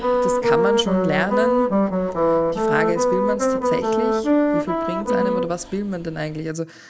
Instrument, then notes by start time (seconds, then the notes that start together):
bassoon
0.00 B3
0.42 A#3
0.85 F#3
1.28 B3
1.69 G3
1.90 F#3
2.13 E3
2.54 A3
2.94 B3
3.39 C4
3.60 B3
3.80 A3
4.23 D4
4.66 E4
5.04 B3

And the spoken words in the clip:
das kann man schon lernen. Die Frage ist, will man es tatsächlich? Wie viel bringt es einem mhm. oder was will man denn eigentlich? Also